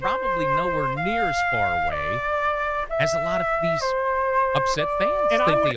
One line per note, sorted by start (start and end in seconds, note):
0.01 0.96 C5
0.96 1.90 F5
1.90 2.86 D5
2.89 3.81 E5
3.81 4.76 C5
4.77 5.71 D5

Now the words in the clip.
probably nowhere near as far away as a lot of these upset fans And think I would.